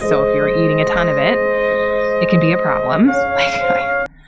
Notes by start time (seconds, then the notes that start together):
0.00 G#3 G#4 C5 D#5
3.05 C#4 C#5 F5
3.59 C5
3.80 C#5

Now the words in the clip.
So if you're eating a ton of it, it can be a problem. Like, I,